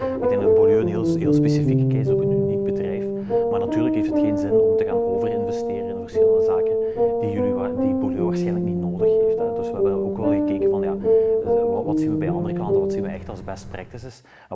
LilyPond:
\new Staff \with { instrumentName = "tuba" } { \time 4/4 \tempo 4 = 147 c'8 b8 a4 f8 e8 d4 | c4 g2. | ais4 dis'4 d'4 a4 | ais2. a4~ |
a4 ais4 b4 c'4 | f2 a4 ais4 | g4 d'4 g4 a4 | ais4 dis4 f4 g4 | }